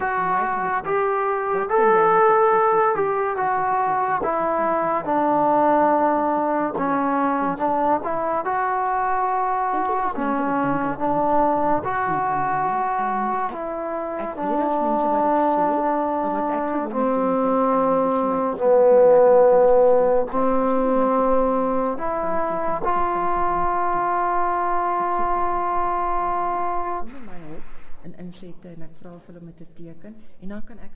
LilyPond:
\new Staff \with { instrumentName = "trombone" } { \time 4/4 \tempo 4 = 71 fis'4 g'4 a'4. g'8 | fis'4 e'4 d'2 | cis'4 d'8 e'8 fis'2 | cis'4 d'4 fis'2 |
e'4 d'2. | c'2 b2 | c'2 e'4 f'4~ | f'1 | }